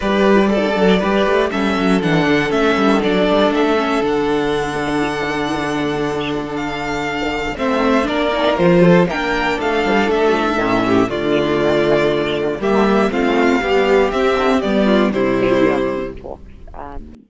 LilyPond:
<<
  \new Staff \with { instrumentName = "violin" } { \time 4/4 \tempo 4 = 119 d''2. e''4 | fis''4 e''4 d''4 e''4 | fis''1~ | fis''4 f''2 e''4 |
d''4 c''4 g''4 f''4 | e''2 d''2~ | d''4 e''4 f''2 | e''4 d''4 c''2 | }
  \new Staff \with { instrumentName = "violin" } { \time 4/4 b'4 a'4 b'4 a'4~ | a'1~ | a'1~ | a'2. c''4 |
ais'4. a'8 ais'4 a'4~ | a'4. g'8 f'2~ | f'4 g'4 f'4 g'4~ | g'4. f'8 e'2 | }
  \new Staff \with { instrumentName = "viola" } { \time 4/4 g'4 a'4 g'4 cis'4 | d'4 cis'4 d'4. cis'8 | d'1~ | d'2. c'4 |
d'8 dis'8 f'4 d'2~ | d'4 cis'4 a2~ | a4 ais4 c'4 g4 | c'4 b4 g2 | }
  \new Staff \with { instrumentName = "cello" } { \time 4/4 g4. fis8 g8 a8 g8 fis8 | e8 d8 a8 g8 fis8 g8 a4 | d1~ | d2. a4 |
ais4 f4 ais4 a8 g8 | a4 a,4 d2~ | d4 g4 a4 b4 | c'4 g4 c2 | }
>>